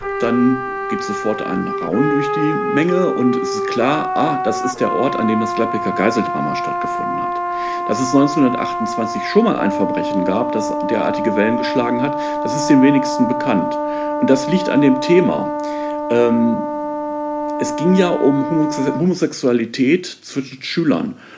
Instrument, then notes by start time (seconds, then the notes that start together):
trombone
0.01 G4
1.92 G#4
2.86 G4
3.80 F#4
4.75 F4
9.52 D4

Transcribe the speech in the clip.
dann geht sofort ein Raun durch die Menge und es ist klar, ah, das ist der Ort, an dem das Gladbecker Geiseldrama stattgefunden hat. Dass es 1928 schon mal ein Verbrechen gab, das derartige Wellen geschlagen hat, das ist den wenigsten bekannt. Und das liegt an dem Thema. Ähm, es ging ja um Homosexualität zwischen Schülern.